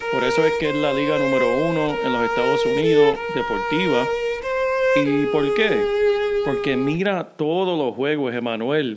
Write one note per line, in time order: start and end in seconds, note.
0.00 0.61 A#4
0.62 1.88 C5
1.88 2.82 A#4
2.82 3.14 A4
3.15 4.41 A#4
4.42 5.05 C5
5.05 6.94 G#4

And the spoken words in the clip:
Por eso es que es la liga número uno en los Estados Unidos deportiva. ¿Y por qué? Porque mira todos los juegos, Emanuel.